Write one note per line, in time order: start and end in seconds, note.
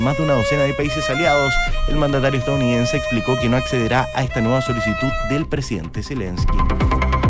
0.00 0.83 C#5
0.85 1.12 D#5
1.12 1.69 F5
1.71 4.28 D#5
4.29 5.44 E5